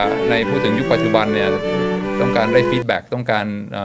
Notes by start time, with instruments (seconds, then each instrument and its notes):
0.00 cello A3, viola C#4, violin E4 A4
0.20 violin F#4
0.39 cello G3, viola D4, violin G4 B4
0.60 cello F#3
0.80 cello E3, viola E4, violin C#5
1.22 cello D3, viola A3, violin F#4 D5
1.60 cello F#3, viola D4, violin A4
2.02 cello G3, violin G4 B4
2.41 cello G#3, viola F4, violin B4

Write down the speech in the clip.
ในพูดถึงยุคปัจจุบันเนี่ยต้องการได้ฟีดแบ็กต้องการ